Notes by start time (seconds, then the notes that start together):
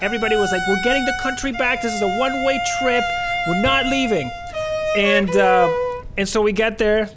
0.00 F#5
1.53 F5
4.53 D#5
5.04 C#5
5.27 B4